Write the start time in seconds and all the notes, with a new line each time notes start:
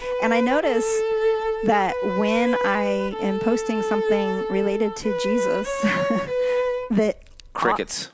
0.00 B4
0.61 A4
1.87 B4
3.11 A4
5.03 B4
5.64 C#5
6.27 B4